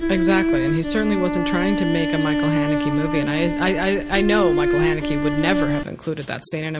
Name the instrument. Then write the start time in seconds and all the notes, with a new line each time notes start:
viola
0.00 E4
0.82 D4
4.14 F4
5.00 D4